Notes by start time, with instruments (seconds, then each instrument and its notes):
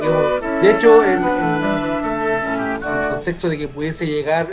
0.00 bassoon B3, clarinet F#4, oboe B4, flute D5
0.39 bassoon C#4, clarinet E4, oboe A4, flute E5
0.81 bassoon D4, clarinet D4, flute F#5
0.99 bassoon C#4
1.21 bassoon B3, oboe B4
1.40 bassoon A3
1.59 bassoon G3, flute E5
1.80 bassoon E3
2.02 bassoon A3, oboe A4
2.40 bassoon A2, clarinet C#4
2.57 oboe G4
2.80 bassoon D3, clarinet A3, oboe F#4, flute D5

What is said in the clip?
que un- de hecho, en, en- en- en el contexto de que pudiese llegar